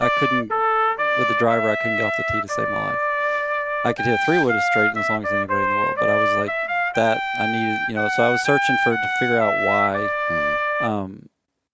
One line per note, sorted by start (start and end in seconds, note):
0.00 0.46 D5
0.50 0.97 A4
0.97 1.47 D5
1.49 2.48 E5
2.48 3.97 D5
3.97 4.46 G5
4.47 4.95 F5
4.95 5.19 E5
5.23 5.48 D5
5.48 5.96 C5
5.96 6.46 D5
6.46 6.68 E5
6.68 6.93 F5
6.94 7.93 G5
7.95 8.44 F#5
8.45 8.91 G5
8.91 9.40 F#5
9.40 9.90 E5
9.93 10.92 D5